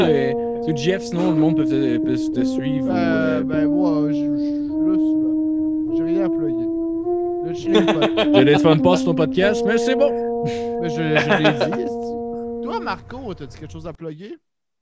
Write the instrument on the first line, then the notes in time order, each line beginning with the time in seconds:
tuba
0.00 A#3
1.14 D#4
2.36 C4
3.52 D4
4.68 D#4
5.87 E4
7.03 F4
7.64 E4
8.21 D4
8.77 C4
9.40 A#3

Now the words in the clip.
Euh, Jeff, sinon, le monde peut te, peut te suivre. euh, euh, ben, moi, je je suis là souvent. J'ai rien à plugger. Là, je suis là, pas. Je une passe sur ton podcast, mais c'est bon. Mais je, je l'ai dit. Toi, Marco, t'as-tu quelque chose à plugger?